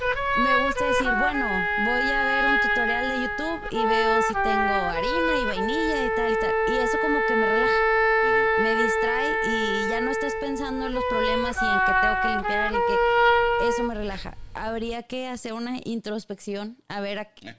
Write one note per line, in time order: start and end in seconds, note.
0.00 0.14 B4
0.14 0.75 C#5
0.75 1.03 B4
1.03 1.31 F#4
1.31 3.71 G#4
3.73 4.33 A4
4.33 4.93 G4
4.93 5.53 B4
5.55 10.92 A4
10.92 11.52 B4
11.55 12.42 F#4
12.42 12.72 G#4
12.72 13.92 A#4